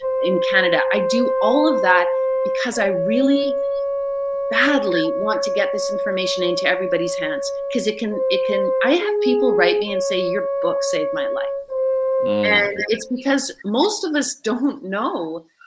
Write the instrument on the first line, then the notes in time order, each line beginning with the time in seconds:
horn
0.00 C5
2.72 C#5
8.10 C5
8.98 G#4
9.86 C#5
11.68 C5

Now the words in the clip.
in Canada. I do all of that because I really badly want to get this information into everybody's hands because it can it can I have people write me and say your book saved my life. Mm. And it's because most of us don't know